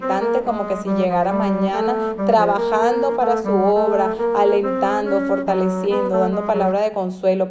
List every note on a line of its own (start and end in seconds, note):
0.00 0.19 C4
0.19 0.41 A#3
0.45 0.85 G#3
0.85 1.06 G3
1.08 1.28 F3
1.28 1.70 G3
1.72 2.14 A3
2.17 2.36 G3
2.36 2.55 F3
2.55 3.20 A#3
3.20 3.42 A3
3.43 3.73 G3
3.73 4.16 A3
4.17 4.60 A#3
4.62 5.03 C4
5.03 5.46 C#4
5.46 5.89 F#3
5.89 6.11 B3
6.12 6.30 A3
6.30 6.51 G#3
6.52 6.74 F#3